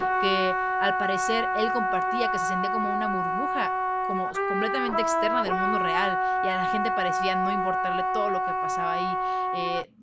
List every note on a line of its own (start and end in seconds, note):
0.00 4.34 F#4
4.34 4.89 G4
4.91 5.46 E4
5.48 9.84 F#4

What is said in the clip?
que al parecer él compartía, que se sentía como una burbuja como completamente externa del mundo real y a la gente parecía no importarle todo lo que pasaba ahí, eh,